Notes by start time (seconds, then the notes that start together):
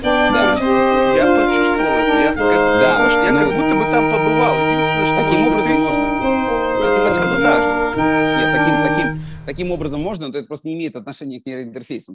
0.00 B3 D4 D5 G5
0.32 F5
0.55 C4 C5 D#5
0.62 G4
1.18 D4 F4 F5
1.46 A#4
1.75 D#4 G5
2.05 D4
2.35 G#3 D#4 C5 F5
2.93 A#3 D4 A#4
3.49 D#3 D#4 G5
5.29 D#4
5.89 D4
6.20 C4 C5
6.47 A#3
6.77 G#3 F5
7.08 F3
7.34 A#3 D4 A#4
7.93 D#3 D#4 G5
8.52 D4